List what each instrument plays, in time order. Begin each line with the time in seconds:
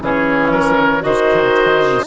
0.00 bassoon E3, clarinet C#4, oboe G#4, flute C#5
0.51 oboe A#4
1.00 bassoon D#3, clarinet F#4, oboe C5, flute D#5